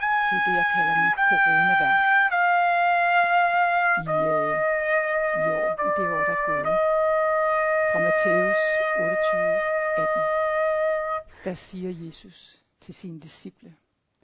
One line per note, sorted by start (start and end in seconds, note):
0.00 1.15 G#5
1.16 2.30 G5
2.30 4.03 F5
4.06 5.77 D#5
5.77 6.63 D5
6.64 11.26 D#5